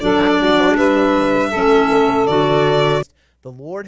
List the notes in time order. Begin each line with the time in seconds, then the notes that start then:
0.00 F#3 D4 A4 D5
0.38 F#4
0.76 G3 B4 E5
1.49 A3 C#4 A4
2.26 D3 F#4 D5